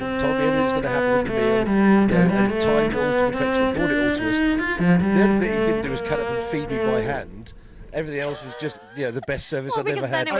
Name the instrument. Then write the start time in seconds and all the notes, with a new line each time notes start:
cello
0.00 C4
0.84 B3
1.28 A3
1.66 G3
2.11 F3
2.29 G3
2.49 A3
2.93 B3
3.33 C4
3.77 D4
4.18 D#4
4.59 F4
4.79 F3
5.00 G3
5.42 A3
5.86 A#3
6.68 A3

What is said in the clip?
told me everything that's going to happen with the meal, you know, and timed it all to perfection and brought it all to us. The only thing he didn't do was cut up and feed me by hand. Everything else was just, you know, the best service well, I've because ever then had.